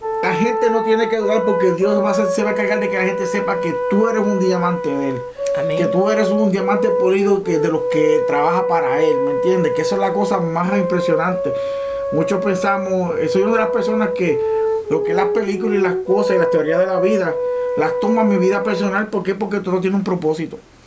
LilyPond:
\new Staff \with { instrumentName = "horn" } { \time 4/4 \tempo 4 = 101 a'2 b'4 cis''4 | b'1~ | b'4 cis''2 b'4 | g'8 a'8 b'2.~ |
b'2 c''4 cis''4~ | cis''2 b'2 | a'4 gis'4 fis'4 b'4 | cis''4 b'2. | }